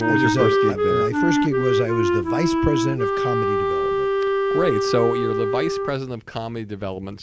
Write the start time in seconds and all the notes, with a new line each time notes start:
0.00 D#4
0.35 G4
0.74 G#4
1.10 D4
1.49 G4
1.86 F4
2.22 E4
2.96 G4